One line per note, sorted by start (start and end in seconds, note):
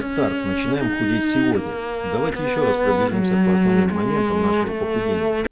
0.00 0.78 C#4
0.79 1.54 D#4
1.54 2.32 A#3
2.34 3.11 B3
3.11 3.89 F#3
3.90 4.67 G#3
4.67 5.45 A3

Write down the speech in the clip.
старт. Начинаем худеть сегодня. Давайте еще раз пробежимся по основным моментам нашего похудения.